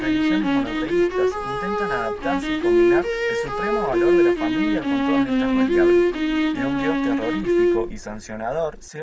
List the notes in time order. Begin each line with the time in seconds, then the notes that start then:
0.00 D#4
0.42 C#4
0.66 D#4
0.89 F4
1.10 F#4
1.31 G#4
2.21 C#4
2.42 D#4
2.61 F4
3.03 A#4
3.47 G#4
3.93 F4
4.36 D#4
4.82 C#4
5.26 C4
5.68 F4
6.14 D#4
6.54 C#4
7.21 D#4
7.44 F4